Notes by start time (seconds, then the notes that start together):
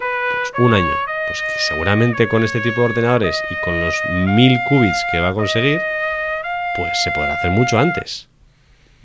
0.00 B4
0.53 C#5
1.07 D#5
2.12 C#5
3.23 D#5
4.26 F5
5.38 D#5
6.43 F5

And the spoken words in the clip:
pues un año. Pues que seguramente con este tipo de ordenadores y con los mil qubits que va a conseguir, pues se podrá hacer mucho antes.